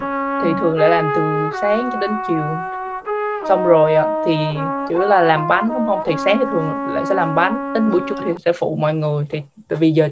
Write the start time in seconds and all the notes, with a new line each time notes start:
0.00 C#4
0.76 G#4
1.52 F#4
3.06 G#4
3.42 D#4
4.54 C#4
4.96 F#4
5.34 F4
5.68 D#4
6.07 C#4